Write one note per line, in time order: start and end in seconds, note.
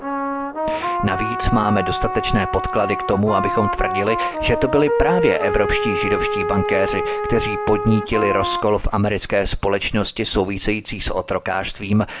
0.00 0.54 C#4
0.54 0.81 D#4
0.81 1.07 F4
1.07 3.23 F#4
3.27 3.77 F4
3.77 4.04 F#4
4.06 4.32 F4
4.32 4.86 D#4
4.86 5.38 A#4
5.38 8.09 G#4
8.12 8.66 F4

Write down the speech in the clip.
Navíc máme dostatečné podklady k tomu, abychom tvrdili, že to byli právě evropští židovští bankéři, kteří podnítili rozkol v americké společnosti související s otrokářstvím,